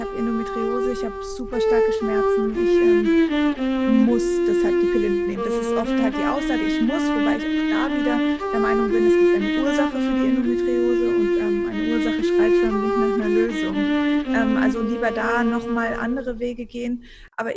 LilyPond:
\new Staff \with { instrumentName = "viola" } { \time 4/4 \tempo 4 = 118 g'2. a'4 | g'4 f'4 e'8 d'8 c'4 | f'2~ f'8 ais4 c'8 | d'8 dis'4 d'4 dis'4 d'8~ |
d'8 g'4 f'4 dis'8 d'8 c'8~ | c'8 f'2~ f'8 dis'4 | f'4 g'4 f'8 dis'8 d'4 | c'4 ais2. | }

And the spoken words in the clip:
habe Endometriose, ich habe super starke Schmerzen, ich ähm, muss deshalb die Pille nehmen. Das ist oft halt die Aussage, ich muss, wobei ich auch da wieder der Meinung bin, es gibt eine Ursache für die Endometriose und ähm, eine Ursache schreit förmlich nach einer Lösung. Mhm. Ähm, also lieber da nochmal andere Wege gehen. Aber